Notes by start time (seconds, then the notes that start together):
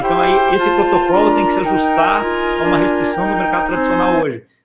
0.00 E4 G4 C5 G5
0.56 F4 A5
1.10 D4 A#4 A#5
1.64 D#4 G5
2.18 F4 G#5
2.62 D4
3.13 D#4 G5
3.70 C4 C5 G#5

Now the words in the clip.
Então, aí, esse protocolo tem que se ajustar a uma restrição do mercado tradicional hoje.